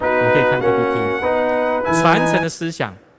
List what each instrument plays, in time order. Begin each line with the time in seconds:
0.00 tuba B3, trombone D#4, horn F#4, trumpet B4
0.60 tuba A#3, trombone C#4, trumpet F#5
1.20 tuba B3, trombone D#4, horn B4
1.83 tuba E3, trombone E4, trumpet G#5
2.15 trombone D#4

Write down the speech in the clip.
我们可以看 PPT，传承的思想。